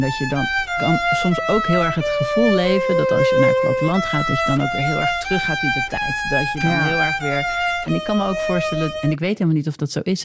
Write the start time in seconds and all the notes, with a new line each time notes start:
0.00 A5
0.35 G5
0.66 F5
1.30 E5
2.00 D5
2.63 C5
3.93 E5
4.59 F5
5.24 G5
5.91 G#5
6.56 G5
7.20 F5
7.88 D#5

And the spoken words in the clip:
dat je dan kan soms ook heel erg het gevoel leven dat als je naar het platteland gaat, dat je dan ook weer heel erg teruggaat in de tijd. Dat je dan Ja. heel erg weer. En ik kan me ook voorstellen, en ik weet helemaal niet of dat zo is,